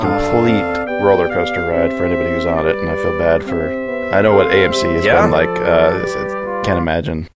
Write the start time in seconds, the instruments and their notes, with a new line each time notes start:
0.00 tuba D4, trombone A4, horn D5, trumpet F5
0.44 tuba C4
0.85 tuba B3, trombone G4, trumpet G5
1.30 trumpet F5
1.71 tuba C4, horn C5, trumpet E5
2.55 tuba G3, horn B4, trumpet D5
3.43 tuba C4, horn C5, trumpet E5
3.86 tuba B3
4.29 tuba A3, trombone C4, trumpet F5
4.70 tuba G3, trumpet E5
5.14 tuba F3, trombone A4, trumpet D5
5.96 trombone G4, horn B4
6.02 tuba G3
6.44 trombone F4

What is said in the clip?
complete roller coaster ride for anybody who's on it, and I feel bad for. I know what AMC has Yeah. been like. Uh, can't imagine.